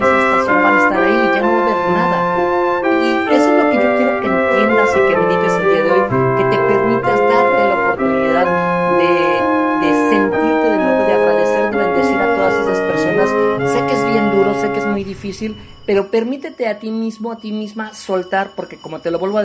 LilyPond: <<
  \new Staff \with { instrumentName = "trumpet" } { \time 4/4 \tempo 4 = 128 e''4 f''4 g''4 a''4~ | a''2 g''4 f''4~ | f''4 e''4 f''8 e''8 d''4~ | d''4 c''2 f''4~ |
f''4 e''4 gis''2~ | gis''2 g''4 gis''4~ | gis''4 f''2 dis''4~ | dis''4 f''2. | }
  \new Staff \with { instrumentName = "horn" } { \time 4/4 c''4. b'8 c''2~ | c''2. d''4~ | d''4 c''2. | b'4 g'2 c''4~ |
c''8 ais'8 c''2.~ | c''4 ais'2 c''4~ | c''4 gis'4 ais'2 | gis'1 | }
  \new Staff \with { instrumentName = "trombone" } { \time 4/4 g'4 f'4 g'4 f'4~ | f'2 g'4 a'4 | g'2 f'8 g'8 a'4 | g'8 f'8 e'2 f'4~ |
f'4 g'4 f'2~ | f'2 dis'2~ | dis'4 cis'2. | c'4 cis'2. | }
  \new Staff \with { instrumentName = "tuba" } { \time 4/4 c'4 d'4 e'4 f'4 | f4 f'4 e'4 d'4 | b4 c'8 b8 a8 g8 f4 | g4 c4 ais4 gis4 |
cis'4 c'4 f4 f'4 | dis'4 d'4 dis'4 c'8 gis8~ | gis4 cis'8 c'8 ais8 gis8 fis8 dis8 | gis4 cis2. | }
>>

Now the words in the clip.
esa estación van a estar ahí, ya no va a haber nada. Y eso es lo que yo quiero que entiendas y que medites el día de hoy, que te permitas darte la oportunidad de, de sentirte de nuevo, de agradecer, de bendecir a todas esas personas. Sé que es bien duro, sé que es muy difícil, pero permítete a ti mismo, a ti misma soltar, porque como te lo vuelvo a